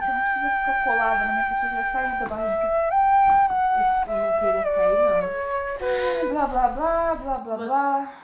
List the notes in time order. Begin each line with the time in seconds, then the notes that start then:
0.00 G5
2.35 E5
2.90 G5
3.47 F#5
4.07 E5
4.64 D5
5.21 C#5
5.80 B4